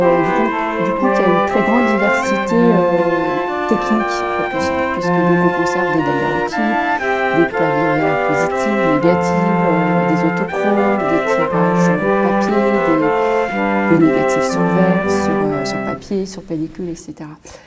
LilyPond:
<<
  \new Staff \with { instrumentName = "trumpet" } { \time 4/4 \tempo 4 = 120 c''2 d''4 e''4 | f''8 g''8 a''2. | g''2 a''2 | ais''4 a''4 g''4 f''4~ |
f''4 e''4 f''2~ | f''4 g''8 f''8 e''4 d''4~ | d''4 e''4 f''2 | e''4 d''2 e''4 | }
  \new Staff \with { instrumentName = "saxophone" } { \time 4/4 g'4 a'8 c''4 b'8 c''4~ | c''2. d''4~ | d''4 c''2. | ais'4 f''4 e''4 c''4 |
d''4 c''2.~ | c''4 d''4. c''4. | b'4 c''2 b'4 | g'4 a'4 g'2 | }
  \new Staff \with { instrumentName = "saxophone" } { \time 4/4 e'2 g'2 | c'4 f'2.~ | f'4 e'4 f'2~ | f'4 d'4 g'4 a'4 |
g'2 a'2~ | a'4 g'4. a'16 ais'16 a'4 | g'2 a'4 d'4 | c'2 b4 g4 | }
  \new Staff \with { instrumentName = "cello" } { \time 4/4 c'8 b8 a4 g4 c'8 ais8 | a8 g8 f4 f'8 e'8 d'8 c'8 | ais4 c'4 f4 f'4 | d'4 e'4 c'4 f'4 |
b4 c'4 f2~ | f4 b4 c'4 f4 | g4 c'8 b8 a4 g4 | c'4 f4 g4 c4 | }
>>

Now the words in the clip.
du coup, du coup, il y a une très grande diversité technique en quelque sorte, puisque donc on conserve des daguerreotypes, des plaques de verre positives, négatives, euh, des autochromes, des tirages euh, papier, des, négatifs sur verre, mhm. sur, euh, sur papier, sur pellicule, etc.